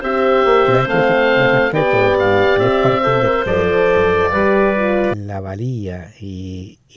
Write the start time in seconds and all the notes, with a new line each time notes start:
0.00 C4 G4 C5 E5
0.44 A#3
0.65 C4
0.85 A3 C4 F5
1.72 B3 G4 D5 G5
2.18 F5
2.57 C4 E5
3.01 A4 C5
3.24 A#4
3.45 F3 A4 D5
4.31 G3 G4 B4
4.75 F4